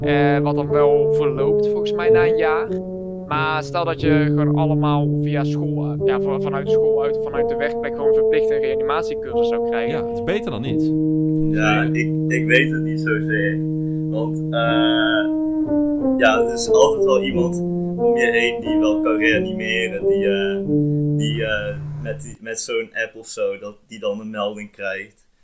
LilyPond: \new Staff \with { instrumentName = "tuba" } { \time 4/4 \tempo 4 = 90 d4 a4 gis4 a4 | fis4 cis4 d2~ | d4 g4 a4 ais4 | a2 ais2 |
dis1~ | dis2 dis'4. d'8 | c'8 ais8 a8 g8 f4 ais4 | dis'4 fis4 g4 d4 | }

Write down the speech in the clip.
eh, wat dan wel verloopt, volgens mij, na Mhm. een jaar. Maar stel dat je gewoon allemaal via school, ja, van- vanuit school uit of vanuit de werkplek gewoon verplicht een reanimatiecursus zou krijgen. Ja, het is beter dan niets. Ja, Zeker. ik, ik weet het niet zozeer. Want eh, ja, er is altijd wel iemand om je heen die wel kan reanimeren. Die, eh, die, eh, met, die met zo'n app of zo, dat die dan een melding krijgt.